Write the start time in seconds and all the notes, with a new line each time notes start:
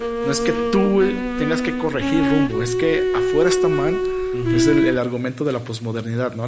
0.00 A#3
0.98 B3
2.00 C#4
2.50 F#4
4.45 E4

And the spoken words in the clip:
no es que tú tengas que corregir rumbo, es que afuera está mal, es el, argumento de la posmodernidad, ¿no?